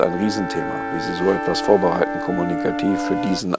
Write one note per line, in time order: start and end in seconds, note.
0.00 1.15 C#4
0.00 2.28 E4
0.00 2.83 A4
0.00 2.27 G5
1.15 3.41 D4
2.27 3.42 D4
2.27 3.40 F5
2.85 3.42 B4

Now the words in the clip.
ein Riesenthema. Wie Sie so etwas vorbereiten, kommunikativ für diesen